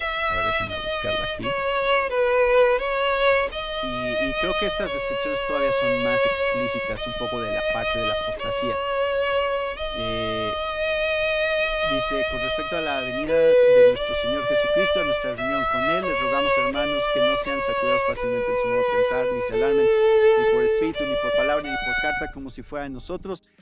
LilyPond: \new Staff \with { instrumentName = "violin" } { \time 4/4 \tempo 4 = 86 e''4 dis''4 cis''4 b'4 | cis''4 dis''2 cis''4~ | cis''2 dis''2 | cis''2 dis''2~ |
dis''2. b'4 | d''2 e''4 cis''4 | d''4 cis''4 b'2 | a'2 d''4 fis''4 | }